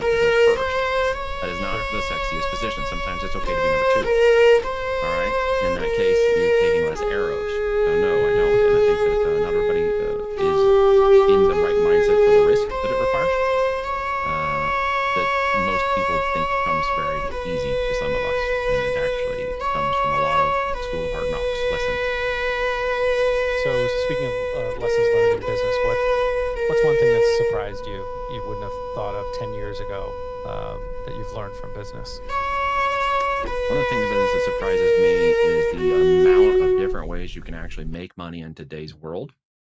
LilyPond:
\new Staff \with { instrumentName = "viola" } { \time 4/4 \tempo 4 = 52 ais'8 c''8 cis''2 c''8 ais'8 | c''4 ais'4 gis'2~ | gis'4 g'4 gis'4 c''4 | cis''2. b'4~ |
b'4 cis''4 b'2~ | b'4. ais'8 b'4 ais'4 | b'1 | cis''4 b'4 ais'4 fis'4 | }